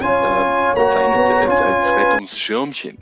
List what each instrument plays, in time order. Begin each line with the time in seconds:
0.00 tuba C#4, trombone F4, horn C#5, trumpet G#5
0.75 tuba A#3, trombone F#4, trumpet A#5
1.14 tuba B3
1.46 tuba C#4, trombone F4, trumpet G#5
1.83 horn B4